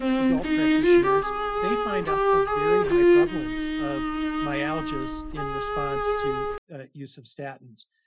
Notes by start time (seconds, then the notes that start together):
0.00 C4
0.44 D#4
0.83 F4
1.03 G4
1.22 G#4
2.06 G4
2.46 G#4
2.90 F4
3.26 D#4
5.36 G#4